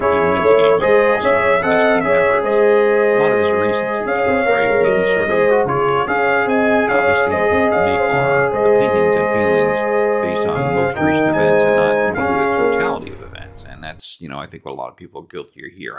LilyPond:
<<
  \new Staff \with { instrumentName = "trumpet" } { \time 4/4 \tempo 4 = 148 cis''2 dis''4 e''4 | fis''4 e''4 dis''2~ | dis''2 f''2 | dis''2 cis''4 f''4 |
gis''4 f''4 dis''4 f''4~ | f''4 dis''2.~ | dis''2 f''4 g''4 | gis''2 f''2 | }
  \new Staff \with { instrumentName = "horn" } { \time 4/4 gis'4 cis''4 c''4 cis''4 | dis''4 cis''4 c''2~ | c''2 cis''2~ | cis''4 c''4 gis'4 cis''4 |
dis''4 cis''4 c''8 dis''4 cis''16 c''16 | cis''4 c''2.~ | c''2 cis''8 c''8 ais'4 | c''2 gis'2 | }
  \new Staff \with { instrumentName = "trombone" } { \time 4/4 e'2 gis'2 | a'4 gis'2.~ | gis'2. ais'4~ | ais'4 gis'8 fis'8 f'4 gis'4~ |
gis'1~ | gis'1~ | gis'2. dis'4~ | dis'2 cis'2 | }
  \new Staff \with { instrumentName = "tuba" } { \time 4/4 cis'4 a4 gis4 cis'4 | c'4 cis'4 gis2~ | gis2 cis'8 c'8 ais8 gis8 | fis4 gis4 cis4 cis'4 |
c'4 cis'4 gis8 c'8 cis'4 | cis4 gis2.~ | gis2 cis4 dis4 | gis2 cis'4 ais4 | }
>>